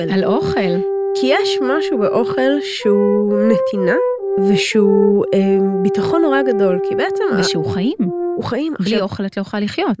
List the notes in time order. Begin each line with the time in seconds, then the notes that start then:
0.00 G4
2.79 B4
3.27 C5
3.74 B4
4.18 G4
4.71 A4
5.14 G4
7.98 F4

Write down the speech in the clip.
על אוכל. כי יש משהו באוכל שהוא נתינה, ושהוא אה, ביטחון נורא גדול, כי בעצם ה- ושהוא חיים. הוא חיים. בלי עכשיו, אוכל את לא יכולה לחיות.